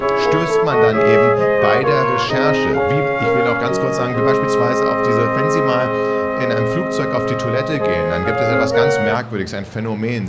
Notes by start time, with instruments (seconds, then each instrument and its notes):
0.00 tuba C#4, trombone E4, horn G#4, trumpet C#5
0.24 tuba B3
0.47 tuba A3, horn A4
0.70 trombone F#4, trumpet D#5
0.91 tuba G#3, trombone G#4, horn C#5, trumpet E5
1.36 horn C5, trumpet D#5
1.60 trombone F#4
1.82 tuba A#3, trombone F4, horn A#4, trumpet C#5
2.27 tuba C4, trombone D#4, horn G#4, trumpet D#5
2.73 tuba C#4, trombone C#4, trumpet F5
3.22 tuba A#3, horn A#4
3.65 tuba F#3, trumpet D#5
4.10 tuba G#3, trombone C4, horn G#4
7.77 trombone G#4, horn C5
8.23 tuba C#4, horn C#5, trumpet F5
8.48 tuba C4
8.70 tuba A#3, trombone A#4, trumpet F#5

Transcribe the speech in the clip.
stößt man dann eben bei der Recherche. Wie, ich will noch ganz kurz sagen, wie beispielsweise auf diese, wenn Sie mal in einem Flugzeug auf die Toilette gehen, dann gibt es etwas ganz Merkwürdiges, ein Phänomen.